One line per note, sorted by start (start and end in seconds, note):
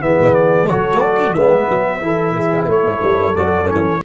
0.00 0.67 E3
0.00 0.67 B3
0.00 0.70 G#4
0.00 0.34 E5
0.34 0.67 D5
0.69 1.34 F#3
0.69 1.36 F#4
0.69 1.35 A4
0.69 1.00 C#5
1.00 1.33 D5
1.33 1.67 G#3
1.33 2.01 B3
1.33 2.02 B4
1.33 2.67 E5
1.69 2.01 F#3
2.01 2.67 E3
2.01 3.35 E4
2.01 2.35 A4
2.35 2.68 G#4
2.67 3.00 A3
2.67 4.01 A4
2.67 3.35 C#5
3.03 3.36 G3
3.35 3.70 F#3
3.35 3.65 F#4
3.35 3.68 D5
3.65 4.01 E3
3.65 3.98 C#4
3.65 4.01 C#5